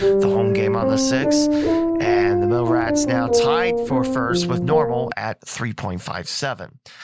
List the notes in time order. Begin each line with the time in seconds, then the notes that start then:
0.00 G3
0.81 C4
1.23 D4
1.65 E4
2.04 F4
2.64 E4
2.86 D4
3.06 C4
3.27 A#3
3.89 C4
4.28 F3
4.68 A#3